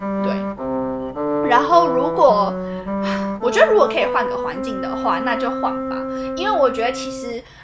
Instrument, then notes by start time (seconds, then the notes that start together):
bassoon
0.00 G3
0.56 C3
1.13 D3
1.69 E3
2.27 F#3
2.84 G3
3.39 A3
3.96 B3
4.52 C4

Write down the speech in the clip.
对。然后如果我觉得如果可以换个环境的话，那就换吧。因为我觉得其实